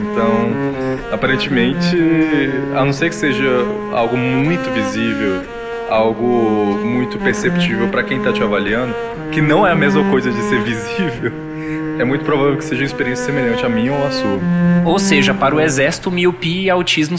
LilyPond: \new Staff \with { instrumentName = "cello" } { \time 4/4 \tempo 4 = 121 gis4 cis8 c8 ais8 gis8 fis8 f8 | dis4 cis4 gis2 | ais4 c'4 cis'4 ais4 | gis2~ gis8 g16 gis16 f8 g8 |
gis4. ais4 dis4 g8~ | g8 gis4 ais4 dis4.~ | dis2 b2 | c'4 f4 g4 c4 | }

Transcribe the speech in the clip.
Então, aparentemente, a não ser que seja algo muito visível, algo muito perceptível para quem está te avaliando, que não é a mesma coisa de ser visível, é muito provável que seja uma experiência semelhante à minha ou à sua. Ou seja, para o exército, miopia e autismo